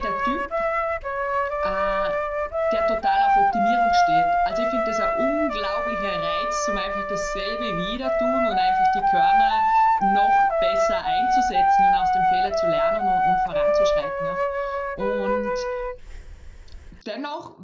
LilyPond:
\new Staff \with { instrumentName = "flute" } { \time 4/4 \tempo 4 = 120 cis''4 e''4 cis''4 d''4~ | d''4 e''4 g''4 f''4~ | f''4 e''2 d''4~ | d''1 |
e''4 fis''4 g''4 a''4 | g''4 e''4 fis''4 g''4 | fis''4 e''4 fis''4 d''4 | cis''2 b'2 | }